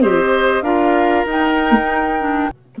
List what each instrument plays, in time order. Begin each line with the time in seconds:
0.00 bassoon C4, clarinet G4, oboe C5, flute D#5
0.61 bassoon D4, clarinet F4, oboe A#4, flute F5
1.25 bassoon D#4, clarinet D#4, flute G5
2.19 clarinet D4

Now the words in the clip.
isso. O